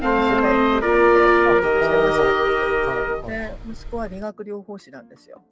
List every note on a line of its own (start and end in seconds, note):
0.00 0.82 A3
0.00 0.80 C4
0.00 0.81 C5
0.00 0.41 F5
0.43 0.81 D#5
0.81 1.62 A#3
0.81 1.61 F4
0.81 3.21 A#4
0.81 1.61 D5
1.61 3.22 D#3
1.61 3.21 G4
1.61 3.23 D#5